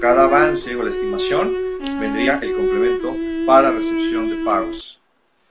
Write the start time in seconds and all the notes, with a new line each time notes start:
0.00 F4
0.63 F#4
1.80 C#4
2.42 F#4
2.99 E4